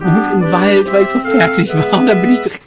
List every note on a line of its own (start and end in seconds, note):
0.00 0.40 G3
0.00 0.42 B3
0.00 0.43 D4
0.00 0.39 G4
0.39 0.81 B3
0.39 0.83 D4
0.39 1.23 G4
0.39 0.81 D5
0.84 1.25 C4
0.84 1.66 C4
0.84 1.23 E5
1.23 1.66 A3
1.23 1.65 A4
1.23 1.65 F5
1.65 2.47 G#3
1.65 2.47 B3
1.65 2.47 B4
1.65 2.47 E5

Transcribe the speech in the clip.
dem Hund in den Wald, weil ich so fertig war. Und dann bin ich direkt